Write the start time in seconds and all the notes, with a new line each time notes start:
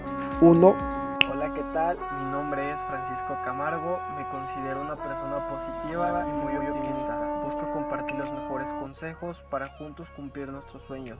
0.00 C#4
1.99 F#4
4.97 E4
5.94 D4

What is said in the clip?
1. Hola, ¿qué tal? Mi nombre es Francisco Camargo. Me considero una persona positiva y muy optimista. Busco compartir los mejores consejos para juntos cumplir nuestros sueños.